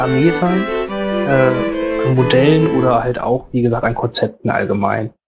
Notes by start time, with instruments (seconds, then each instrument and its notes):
0.00 cello A3, viola C4, violin A4 F#5
0.24 cello B3, viola D4
0.44 cello C4, viola E4, violin G4 E5
0.66 viola F#4, violin A4
0.87 cello G3, viola G4, violin B4 D5
1.11 viola F4
1.28 cello G#3, viola E4, violin E5
1.53 violin D5
1.72 cello A3, violin C5
1.93 violin A4
2.15 cello E3, viola D4, violin G#4 B4
2.37 viola C4, violin A4
2.59 cello A2, violin E4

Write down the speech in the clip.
Armee sein. Äh, an Modellen oder halt auch, wie gesagt, an Konzepten allgemein.